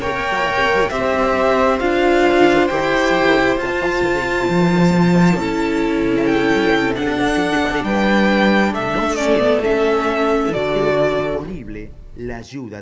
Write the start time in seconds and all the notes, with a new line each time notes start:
0.00 A#3 A#4 C#5 G5
0.90 C4 G4 C5 E5
1.79 D4 F4 F5
2.67 E4 G4 G5
3.57 F4 A5
4.49 F3
5.36 C#4 E4 A4
6.25 G5
6.95 D4 F#5
7.83 G3 B4 G5
8.72 A3 A4 E5
9.15 C#4 D5
9.37 B3
9.63 C#4 E5
10.53 D3 F#4 D5